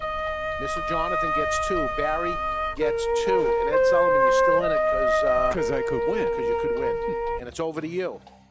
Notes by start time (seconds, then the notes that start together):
0.00 D#5
2.79 A#4
3.71 C5
4.60 D#5
5.56 A#4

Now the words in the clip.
Mr. Jonathan gets two. Barry gets two. And Ed Sullivan, you're still in it because Because uh, I could win. because you could win. and it's over to you.